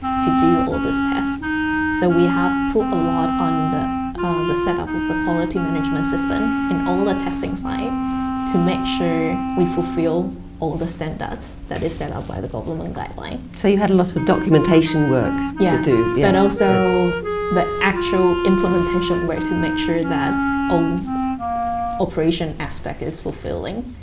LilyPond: \new Staff \with { instrumentName = "clarinet" } { \time 4/4 \tempo 4 = 87 c'4 cis'4 dis'4 cis'4 | c'2 f'4 dis'4 | cis'2. c'4~ | c'2. cis'4~ |
cis'1~ | cis'8 dis'8 f'8 dis'8 cis'8 dis'8 f'8 cis'8 | ais'4 gis'4 f'2 | dis'4 cis'4. c'8 ais4 | }